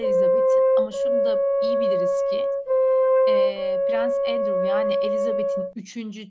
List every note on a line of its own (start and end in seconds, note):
0.00 0.88 C5
0.90 2.66 C#5
2.66 3.54 C5
3.55 5.73 C#5